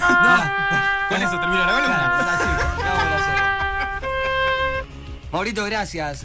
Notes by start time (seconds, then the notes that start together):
0.00 F4
0.39 G4
1.21 F4
2.79 G4
4.02 C5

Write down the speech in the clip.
no. Mira. Con eso termina la columna. Claro, así, vamos a hacerlo. Maurito, gracias.